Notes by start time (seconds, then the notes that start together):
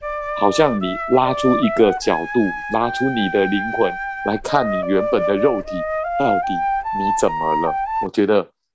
0.01 D5
0.80 E5
1.23 D5
1.62 E5
1.79 F#5
2.01 G#5
2.82 G5
4.44 D#5
4.81 D5
5.64 D#5
6.04 F5
6.42 G5
6.83 A5
7.26 A#5
7.66 G5
7.85 A5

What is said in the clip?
好像你拉出一个角度，拉出你的灵魂来看你原本的肉体，到底你怎么了？我觉得